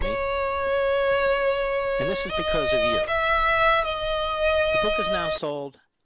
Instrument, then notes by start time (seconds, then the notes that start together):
violin
0.01 C#5
2.29 D#5
3.07 E5
3.84 D#5